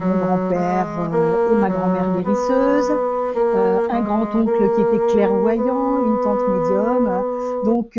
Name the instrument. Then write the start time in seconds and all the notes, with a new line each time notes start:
bassoon
0.00 F#3
0.54 G#3
1.11 A#3
1.67 F#3
2.23 B3
3.34 A#3
3.91 G#3
4.44 A#3
5.56 B3